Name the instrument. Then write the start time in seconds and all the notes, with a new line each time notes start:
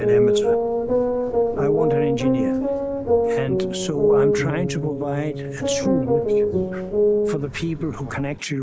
tuba
0.00 G#3
0.43 A#3
0.88 B3
1.32 A#3
1.55 G#3
1.74 A#3
2.19 C4
2.61 C#4
3.07 A#3
3.48 F#3
3.96 G#3
4.38 C#3
5.61 C#4
5.84 C4
6.06 A#3
6.24 G#3
6.52 F#3
6.91 G#3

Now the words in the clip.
an amateur. I want an engineer. And so I'm trying to provide a tool for the people who can actually